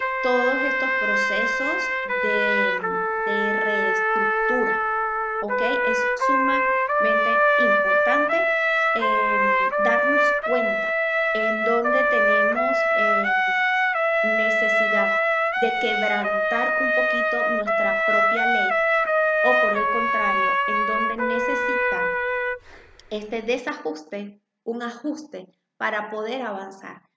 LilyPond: \new Staff \with { instrumentName = "trumpet" } { \time 4/4 \tempo 4 = 85 c''2. b'4 | a'2.~ a'8. b'16~ | b'8. c''4 d''2 e''16~ | e''8. c''4 d''4 e''4~ e''16~ |
e''8. d''4 e''4 fis''4 e''16~ | e''2 fis''4 dis''4~ | dis''4 e''4 fis''8 e''8 dis''4 | cis''2 b'2 | }